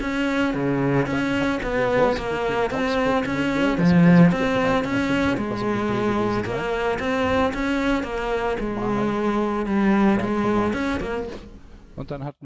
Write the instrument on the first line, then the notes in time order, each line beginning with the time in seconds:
cello
0.00 C#4
0.54 C#3
1.06 C#4
1.63 B3
2.17 A#3
2.70 C4
3.25 C#4
3.78 F3
4.31 C4
4.84 C#4
5.37 G#3
6.45 A#3
6.99 C4
7.53 C#4
8.03 A#3
8.59 G#3
9.66 G3
10.20 G#3
10.73 C#4
11.00 A#3